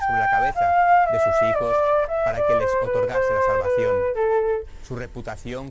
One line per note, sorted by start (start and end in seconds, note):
0.00 0.52 G5
0.55 1.06 F5
1.06 1.54 E5
1.54 2.06 D5
2.07 2.33 E5
2.36 2.59 D5
2.59 2.84 C5
2.84 3.10 B4
3.13 3.62 C5
3.62 4.14 B4
4.14 4.66 A4